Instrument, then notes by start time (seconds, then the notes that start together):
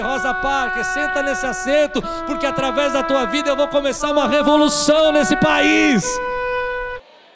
oboe
0.00 F#4
2.01 E4
3.98 D4
5.03 F#4
6.01 B4